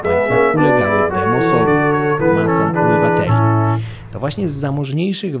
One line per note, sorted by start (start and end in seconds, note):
0.00 0.29 G#3
0.00 0.28 B3
0.00 0.54 G#4
0.00 0.57 E5
0.28 0.58 A#3
0.28 0.55 C#4
0.55 1.09 B3
0.55 0.82 D4
0.55 0.86 F#4
0.55 1.11 D5
0.84 1.09 E4
0.84 1.11 G#4
1.09 1.36 F#3
1.09 2.18 F#4
1.09 2.72 A4
1.09 1.66 C#5
1.36 1.63 E3
1.64 2.18 D3
1.64 1.92 D5
1.92 2.19 C#5
2.18 3.26 E3
2.18 2.45 B3
2.18 2.47 B4
2.46 2.73 C#4
2.46 2.74 A4
2.72 3.26 D4
2.72 3.26 G#4
2.72 3.26 B4
3.26 3.80 A2
3.26 3.80 C#4
3.26 3.82 E4
3.26 3.80 A4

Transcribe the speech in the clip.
państwach ulegały demosowi, masom obywateli. To właśnie z zamożniejszych